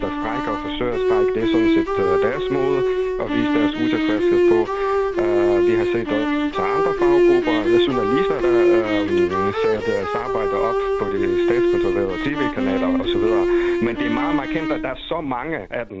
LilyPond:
\new Staff \with { instrumentName = "viola" } { \time 4/4 \tempo 4 = 129 d'2 fis'4 e'4 | g'4 fis'2 d'4 | dis'4 f'4 g'4 f'4~ | f'4 d'4 g'4 f'4 |
dis'8 f'8 g'4 f'4 dis'8 f'8 | g'8 a'8 ais'8 gis'8 g'2 | f'2 dis'8 d'8 c'4 | f'2 d'4 dis'4 | }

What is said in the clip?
der strækker og forsøger at strække, det er sådan set øh, deres måde at vise deres utilfredshed på. Uh, vi har set så andre faggrupper, journalister, der øhm, satte deres arbejde op på de statskontrollerede tv-kanaler osv. Men det er meget markant, at der er så mange af dem,